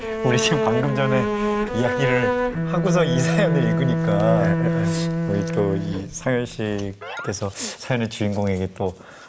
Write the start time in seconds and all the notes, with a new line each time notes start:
0.00 A3
0.84 G#3
1.67 B3
2.54 E3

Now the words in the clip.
우리 지금 방금 전에 이야기를 하고서 이 사연을 읽으니까 네, 네, 네. 우리 또 이 상현 씨께서 사연의 주인공에게 또